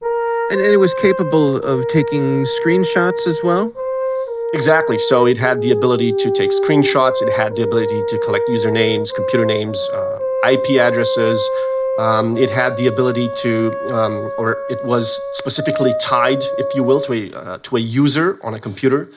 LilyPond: \new Staff \with { instrumentName = "horn" } { \time 4/4 \tempo 4 = 112 ais'4 c''2 ais'4~ | ais'2. c''4 | ais'2 gis'4 g'4~ | g'4 c''4 ais'2~ |
ais'4 c''4 cis''4 c''4~ | c''2. cis''4~ | cis''1~ | cis''4 dis''4 cis''2 | }